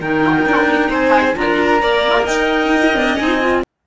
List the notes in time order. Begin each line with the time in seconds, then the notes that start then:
0.00 D#3 D#4 A#4 G5
0.45 D4
0.89 C4 C5 G#5
1.34 D4 F4 A#5
1.41 A#4
1.80 A#3 A#4 D5
2.24 D#4 D#5 G5
2.96 D4
3.16 C4 D#4 G#5
3.40 F4